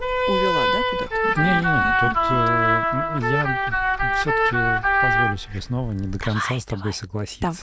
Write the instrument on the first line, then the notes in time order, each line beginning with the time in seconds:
oboe
0.00 B4
1.10 A4
1.35 G4
1.62 F#4
2.14 E4
3.21 A4
3.44 G4
3.71 F#4
3.98 G4
4.26 A4
4.53 F#4
4.82 G4